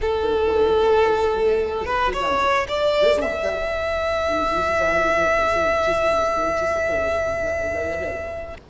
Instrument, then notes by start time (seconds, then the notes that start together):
violin
0.01 A4
1.85 B4
2.13 C#5
2.68 D5
3.21 E5